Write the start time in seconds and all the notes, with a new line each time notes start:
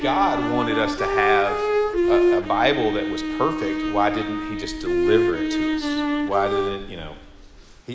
0.00 D4
0.97 G4
1.45 G#4
1.93 F4
2.45 D#4
4.85 F4
5.33 D#4
5.80 D4
6.32 G4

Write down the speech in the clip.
God wanted us to have a, a Bible that was perfect, why didn't He just deliver it to us? Why didn't, you know, He,